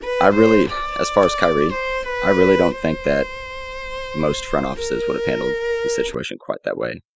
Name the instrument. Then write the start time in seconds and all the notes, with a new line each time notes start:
viola
0.02 B4
0.32 C5
0.69 D5
1.70 C5
2.04 B4
2.71 C5
4.76 A#4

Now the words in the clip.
I really, as far as Kyrie, I really don't think that most front offices would have handled the situation quite that way.